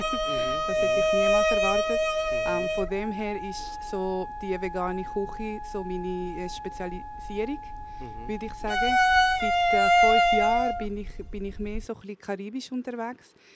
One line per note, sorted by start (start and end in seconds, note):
0.00 2.88 D#5
2.88 8.66 G#5
8.69 9.39 F#5
9.39 10.84 F5